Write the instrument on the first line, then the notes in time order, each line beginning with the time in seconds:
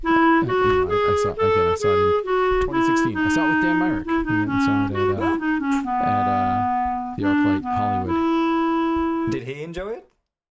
clarinet
0.03 E4
0.45 F#4
0.86 G#4
1.36 A4
1.79 G#4
2.23 F#4
2.69 E4
3.11 D#4
4.04 E4
4.24 D#4
4.45 C#4
4.91 F#4
5.18 E4
5.38 D#4
5.59 C#4
5.83 B3
7.19 D4
7.60 B3
8.05 E4